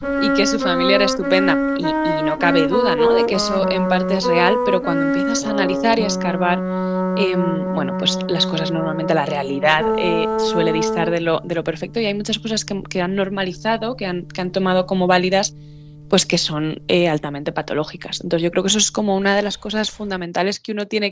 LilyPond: \new Staff \with { instrumentName = "bassoon" } { \time 4/4 \tempo 4 = 100 cis'4 c'4 cis'4 dis'4 | cis'8 b8 ais8 gis8 fis4 b4 | cis'4 cis4 fis2~ | fis1~ |
fis16 a2~ a16 d4.~ | d1~ | d1~ | d1 | }